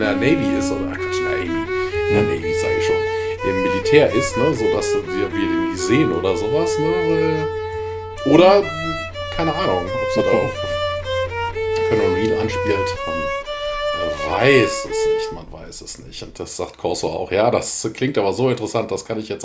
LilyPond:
\new Staff \with { instrumentName = "violin" } { \time 4/4 \tempo 4 = 125 cis'2 fis'4 e'8 fis'8 | gis'4 a'2 b'4 | a'8 cis''8 b'8 a'8 gis'8 fis'8 e'4 | fis'4 a'2.~ |
a'4 d''4 e''4 d''4~ | d''8 c''4. d''4 c''8 ais'8 | a'2 b'4 cis''4 | d''4. cis''16 b'16 cis''4 a'4 | }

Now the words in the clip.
der Navy ist, oder ach Quatsch, in der Army, in der hm. Navy sage ich schon, im Militär ist, ne, sodass wir den nie sehen oder sowas, ne, oder, keine Ahnung, ob sie da auf Colonel Real anspielt, man weiß es nicht, man weiß es nicht. Und das sagt Corso auch, ja, das klingt aber so interessant, das kann ich jetzt